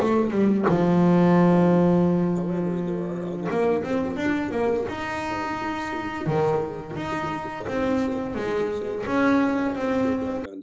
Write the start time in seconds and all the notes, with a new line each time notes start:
0.00 A3
0.30 G3
0.68 F3
3.50 A#3
3.83 C4
4.16 D4
4.51 A#3
4.88 D#4
6.26 D#3
6.96 D#4
7.67 C4
8.34 G#3
9.06 C#4
9.75 C4